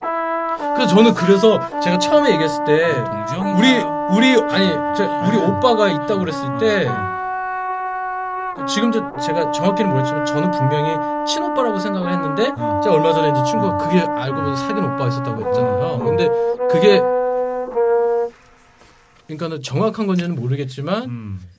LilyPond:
\new Staff \with { instrumentName = "trombone" } { \time 4/4 \tempo 4 = 105 e'4 d'4 e'4 d'4~ | d'4 e'4 d'2~ | d'2. cis'4 | fis'2. cis'4 |
d'1~ | d'4 cis'4 d'2~ | d'4 cis'2 b4 | ais4 b2 ais4 | }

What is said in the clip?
그래서 저는 그래서 제가 처음에 얘기했을 때 우리 동정인가요? 우리 아니 저, 우리 아니. 오빠가 있다고 그랬을 때 어, 그 지금도 제가 정확히는 모르겠지만 저는 분명히 친오빠라고 생각을 했는데 어. 제가 얼마 전에 이제 친구가 음. 그게 알고 보니 사귄 오빠가 있었다고 했잖아요. 어, 어. 근데 그게 그러니까는 정확한 건지는 모르겠지만 음.